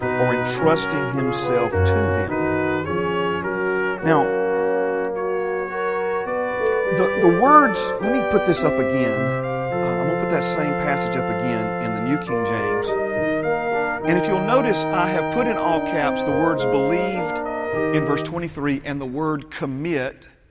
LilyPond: <<
  \new Staff \with { instrumentName = "trumpet" } { \time 4/4 \tempo 4 = 105 b'4 ais'4 gis'4 fis'4 | b'4 cis''4 ais'4 fis'4~ | fis'4 cis''2 d''4~ | d''2 g''4 e''4~ |
e''8 f''2.~ f''8~ | f''4. d''4 dis''4 f''8~ | f''8 g''2.~ g''8~ | g''4 f''4. dis''4. | }
  \new Staff \with { instrumentName = "horn" } { \time 4/4 fis'2 f'4 cis'4 | fis'4 gis'4 fis'4 cis'4~ | cis'4 fis'4 ais'4 b'4~ | b'8. c''16 d''8 c''8 d''4 c''4~ |
c''1~ | c''4. ais'2~ ais'8~ | ais'1 | c''2 ais'2 | }
  \new Staff \with { instrumentName = "trombone" } { \time 4/4 dis'4 cis'4. b8 ais4 | dis'4 cis'2 ais4~ | ais2 fis'2 | g'4 a'4 g'2~ |
g'4 a'2.~ | a'4. f'4 dis'4. | d'8 dis'2.~ dis'8~ | dis'2 d'4 g'4 | }
  \new Staff \with { instrumentName = "tuba" } { \time 4/4 b,4 fis4 cis4 fis,4 | dis4 f4 fis2~ | fis2. b8 a8 | g8 a8 fis4 b4 c'4 |
c4 f2.~ | f4. ais8 gis8 g8 dis8 ais8~ | ais8 dis2~ dis8 dis'8 d'8 | c'8 ais8 gis4 ais4 dis4 | }
>>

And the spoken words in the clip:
or entrusting himself to them? Now, the, the words, let me put this up again. Uh, I'm going to put that same passage up again in the New King James. And if you'll notice, I have put in all caps the words believed in verse 23 and the word commit,